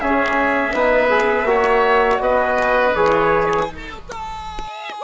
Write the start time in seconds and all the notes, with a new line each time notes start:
0.00 C#4 G#4 E5
0.73 B3 D#4 B4
1.09 G#4
1.44 A#3 F#4 C#5
2.20 B3 B4 D#5
2.95 E3 G#4 C#5